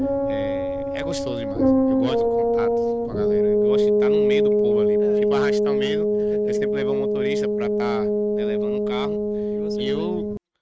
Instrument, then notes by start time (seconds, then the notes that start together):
tuba
0.00 C#4
1.58 C4
2.07 A#3
3.13 G#3